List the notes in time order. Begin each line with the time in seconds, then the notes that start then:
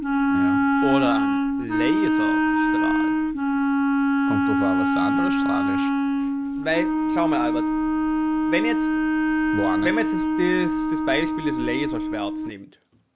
0.00 C#4
1.66 D#4
3.33 C#4
6.69 D#4